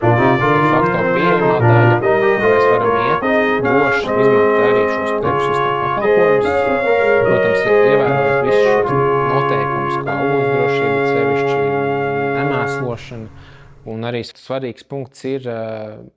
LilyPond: <<
  \new Staff \with { instrumentName = "trumpet" } { \time 4/4 \tempo 4 = 149 d''2 c''2 | ais'4 dis''2 cis''4 | dis''4 f''4 dis''2~ | dis''4 cis''2 dis''4 |
f''2 dis''2 | f''4 dis''4 cis''2~ | cis''4 f''2.~ | f''1 | }
  \new Staff \with { instrumentName = "horn" } { \time 4/4 f'4 ais'2 a'4 | f'4 ais'4 c''4 ais'4 | gis'1~ | gis'2. c''4 |
cis''2. c''4 | cis''4 c''4 gis'2 | f'4 gis'2.~ | gis'1 | }
  \new Staff \with { instrumentName = "trombone" } { \time 4/4 d'8 dis'8 f'4. c'8 f'8 dis'8 | d'4 dis'8 g'8 f'2 | dis'4 cis'4 c'2~ | c'4 f'2 gis'4~ |
gis'4 ais'2 gis'4~ | gis'4. fis'8 f'2~ | f'4 cis'2.~ | cis'1 | }
  \new Staff \with { instrumentName = "tuba" } { \time 4/4 ais,8 c8 d8 dis8 f2 | ais,4 g4 a4 ais4 | c'4 cis'4 gis2~ | gis4 cis2 gis4 |
cis'8 c'8 ais8 gis8 fis4 gis4 | cis4 gis4 cis2~ | cis1~ | cis1 | }
>>